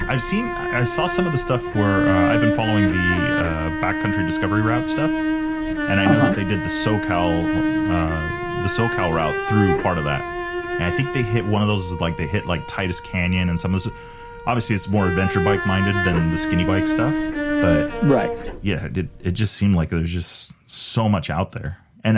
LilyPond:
\new Staff \with { instrumentName = "cello" } { \time 4/4 \tempo 4 = 104 f'2. d'4~ | d'8 dis'8 f'8 d'8 dis'2~ | dis'2 d'4 dis'4~ | dis'2 f'2 |
g'4 f'2. | ais'1~ | ais'2 g'4 f'4 | dis'2 d'4 ais4 | }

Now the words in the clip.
I've seen I saw some of the stuff where uh, I've been following the uh, backcountry discovery route stuff, and I know uh-huh. that they did the SoCal uh, the SoCal route through part of that, and I think they hit one of those like they hit like Titus Canyon and some of this. Obviously, it's more adventure bike minded than the skinny bike stuff, but right, yeah, it it just seemed like there's just so much out there, and